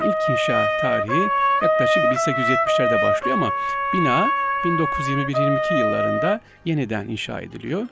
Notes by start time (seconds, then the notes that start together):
0.00 D#5
1.08 C#5
1.60 D#5
2.14 E5
2.65 D#5
3.21 C#5
5.33 D#5